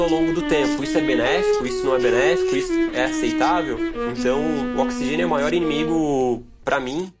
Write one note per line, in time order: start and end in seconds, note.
0.00 0.38 E4
0.38 0.80 D4
0.82 1.23 D#4
1.23 1.65 G#4
1.66 2.69 F#4
2.69 2.90 E4
2.91 3.74 D#4
3.77 3.94 E4
3.94 4.15 A#3
4.15 5.61 B3
5.61 6.02 A#3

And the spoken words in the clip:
ao longo do tempo. Isso é benéfico, isso não é benéfico, isso é aceitável. Então, o oxigênio é o maior inimigo para mim,